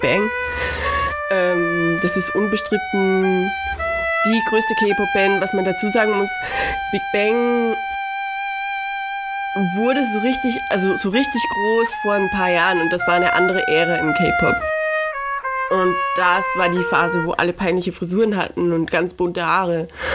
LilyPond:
\new Staff \with { instrumentName = "trumpet" } { \time 4/4 \tempo 4 = 111 b'4. cis''8 d''2~ | d''4 fis''4 g''4 e''4 | a''4 g''4 fis''2 | g''1~ |
g''1~ | g''8 gis''8 ais''4 gis''2 | f''4 fis''4 f''4 dis''4 | cis''8 c''8 cis''4 c''4 ais'4 | }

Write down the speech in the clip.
Bang. Ähm, das ist unbestritten die größte K-Pop-Band. Was man dazu sagen muss, Big Bang wurde so richtig, also so richtig groß vor ein paar Jahren und das war eine andere Ära im K-Pop. Und das war die Phase, wo alle peinliche Frisuren hatten und ganz bunte Haare